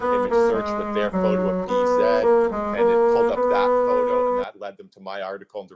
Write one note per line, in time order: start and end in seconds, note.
0.00 0.28 B3
0.30 0.53 A#3
0.53 1.08 G#3
1.12 1.67 F#3
1.67 2.21 B3
2.21 2.49 A#3
2.51 2.76 G#3
2.76 3.32 A#3
3.34 4.44 B3